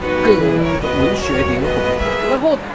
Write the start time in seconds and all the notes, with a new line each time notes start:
0.00 B3 D#4 F#4 B4
0.37 E3 E4 G#4
0.61 A#4 C#5
0.79 B3 F#4 B4 D#5
1.20 A#3 C#5
1.60 B3 B4 D#5
1.98 A#3 G#4 E5
2.22 G#3